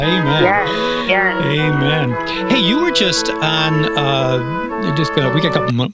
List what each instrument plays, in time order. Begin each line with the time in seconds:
0.00 bassoon G#3, clarinet D#4, oboe G#4, flute B4
0.25 oboe A#4
0.52 bassoon E3, clarinet G#4, oboe B4, flute C#5
1.05 bassoon F#3, clarinet F#4, oboe A#4
1.28 clarinet E4
1.55 bassoon B2, clarinet D#4, oboe F#4, flute B4
2.09 bassoon E3, clarinet E4, oboe G#4
2.35 bassoon F#3, oboe A4
2.62 bassoon G#3, oboe B4
2.86 bassoon E3
3.10 bassoon A3, flute C#5
3.37 oboe A4
4.17 bassoon G#3, flute B4, oboe B4
4.68 bassoon A3, oboe A4, flute C#5
4.95 bassoon G#3
5.19 bassoon F#3, clarinet F#4, flute D5